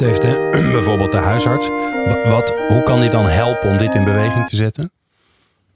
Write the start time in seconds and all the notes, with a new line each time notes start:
0.00 D#3 A#3 G4 D#5
0.64 D#4 G4 A#4
1.28 D4 F4 F5
1.91 C4 A#4 D5
2.27 A#3
2.56 D#4 D#5 G5
3.22 C#4
3.84 C4 D#4 G#5
4.16 F4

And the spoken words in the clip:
heeft? Hè? Bijvoorbeeld de huisarts. Wa- Wat, hoe kan die dan helpen om dit in beweging te zetten?